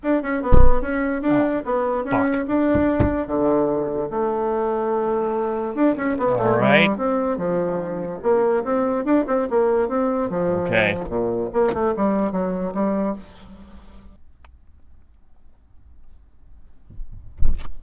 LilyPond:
\new Staff \with { instrumentName = "bassoon" } { \time 4/4 \tempo 4 = 146 d'8 cis'8 b4 cis'4 d'4 | b4 cis'4 d'2 | d2 a2~ | a2 d'8 cis'8 b8 a8 |
g4 c'4 f2 | ais4 c'4 d'8 c'8 ais4 | c'4 f2 ais,4 | ais8 a8 g4 fis4 g4 | }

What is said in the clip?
Oh, fuck. Unlock the door, dude. All right. You've been following me for a week, bro. We need to talk. Okay.